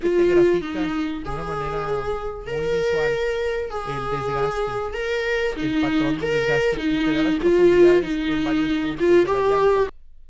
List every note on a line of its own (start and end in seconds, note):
0.02 0.61 F4
0.61 1.23 D#4
1.25 2.46 G#4
2.46 3.70 A#4
3.70 4.93 G#4
4.93 5.55 A#4
5.55 6.17 D#4
6.21 6.76 A#4
6.76 7.38 D#4
7.42 8.02 F4
8.02 8.95 D#4
8.99 9.26 F4
9.26 9.88 G4